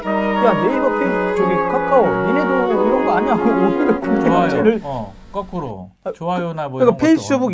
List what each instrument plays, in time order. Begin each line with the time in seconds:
0.00 bassoon G3, saxophone D#4, violin A#4, trumpet D#5
0.35 trumpet C#5
0.67 bassoon G#3, violin G#4, trumpet B4
1.02 bassoon F#3
1.34 bassoon F3, saxophone C#4, trumpet C#5
1.68 trumpet B4
2.02 bassoon F#3, violin F#4, trumpet A#4
2.68 bassoon B3, saxophone D#4, trumpet G#4
3.02 bassoon G#3
3.35 saxophone C#4, bassoon C#4, violin F4
3.71 saxophone B3
4.00 bassoon F#3, saxophone A#3, violin C#4, trumpet F#4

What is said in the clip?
야 네이버 페이지 저기 카카오 니네도 이런 거 아냐고 오히려 국내. 업체를 어, 거꾸로 아, 좋아요나 뭐 그러니까 이런 페이스북.